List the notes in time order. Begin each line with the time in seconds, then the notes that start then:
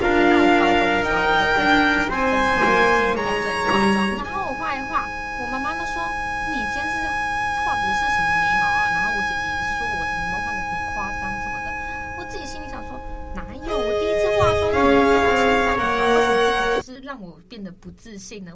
0.00 D4 F4 A#4 F5
1.02 D#4 G5
1.56 D4
2.09 C4 C5 G#5
2.63 A#3
3.15 G#3 C#5 A#5
3.70 G3
4.18 G#3 C5 G#5
13.66 G#4 D#5
14.71 C#4 C#5 F5
15.25 C4
15.76 A#3 A#4 F#5